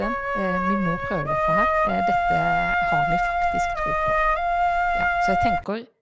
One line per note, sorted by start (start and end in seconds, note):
0.00 1.25 C#5
1.25 1.88 D#5
1.88 3.75 F5
3.75 4.35 D#5
4.35 5.60 F5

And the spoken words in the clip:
vent. Eh, vi må prøve dette her. Eh, dette har vi faktisk tro på. Ja, så jeg tenker